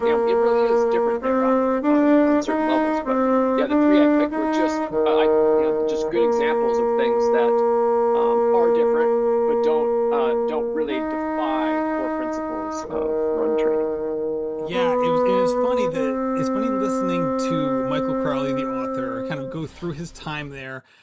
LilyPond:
\new Staff \with { instrumentName = "bassoon" } { \time 4/4 \tempo 4 = 98 ais2 c'4 d'4 | dis'4 c'4 d'4 dis'4 | dis2 ais2~ | ais1~ |
ais4.~ ais16 dis'2~ dis'16~ | dis'4 dis2. | b2 c'2~ | c'1 | }